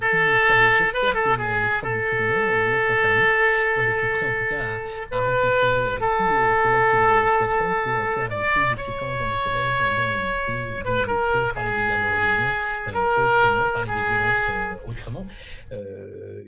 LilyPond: \new Staff \with { instrumentName = "oboe" } { \time 4/4 \tempo 4 = 130 a'2 b'8 a'8 gis'4 | a'1~ | a'2. b'4~ | b'4 a'2.~ |
a'2 d''4 cis''4~ | cis''2.~ cis''8 b'8 | ais'4 gis'2. | ais'2 gis'2 | }